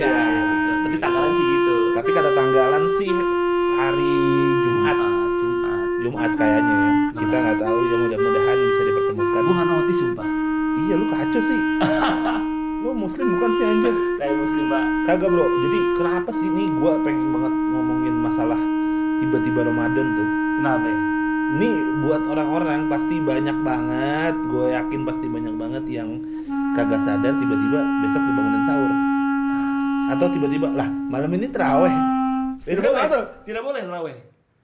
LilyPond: \new Staff \with { instrumentName = "clarinet" } { \time 4/4 \tempo 4 = 59 dis'4 f'4 g'4 f'4~ | f'2 dis'16 d'8. dis'8 f'8 | g'4 f'4 dis'2~ | dis'4 f'4 dis'4 f'4 |
dis'1~ | dis'1~ | dis'2 cis'2~ | cis'2. c'4 | }